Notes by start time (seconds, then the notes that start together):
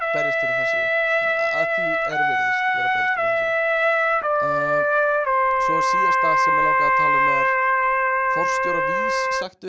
0.00 E5
2.11 F#5
3.16 E5
4.22 D5
5.25 C5